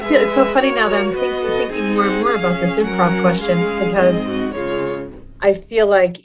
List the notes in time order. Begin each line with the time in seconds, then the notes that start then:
0.00 G#3 G#4 B4 E5
0.56 A#3 F#4 C#5
1.12 B3 B4 D#5
1.42 A4
1.68 C4 D#4 G#4 G#5
1.96 F#5
2.25 C#4 F5
2.82 F#3 A#4 F#5
3.37 G#3 G#4 F5
3.96 G#2 C4 D#5
4.26 F#4
4.51 C#3 G#3 F4 C#5